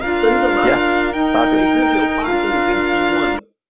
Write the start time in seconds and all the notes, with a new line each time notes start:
0.00 D4 F4 A#4 F5
1.12 D#4 G5
2.23 F4 F5
2.30 D4